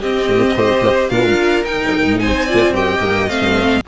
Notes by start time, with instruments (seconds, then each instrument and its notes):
0.00 viola C4, cello C4, violin G4 D#5
0.55 viola G4, violin C5
1.09 cello D4, viola F4, violin A#4 F5
1.64 cello D#4, viola D#4, violin G5
2.19 cello C4, violin C5 G#5
2.45 viola F4, violin D5
2.72 viola G4, violin D#5 G5
2.99 cello A#3
3.27 cello A3, viola C4, violin F5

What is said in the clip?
sur notre plateforme, euh, mon expert euh,